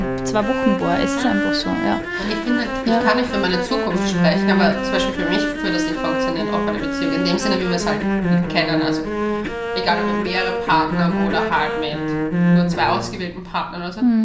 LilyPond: \new Staff \with { instrumentName = "cello" } { \time 4/4 \tempo 4 = 146 c4 c'4 cis'4 d'4 | e'4 f'8 e'8 d'8 c'8 b4 | c'8 b8 a8 g8 f8 g4 c'8~ | c'8 d'4 dis'4 c'4 gis8~ |
gis8 cis'4. c'8 ais8 gis8 g8 | f8 dis4. gis4 ais4 | gis4 ais4 dis8 f8 g8 a8 | ais4 dis4 f4 ais,4 | }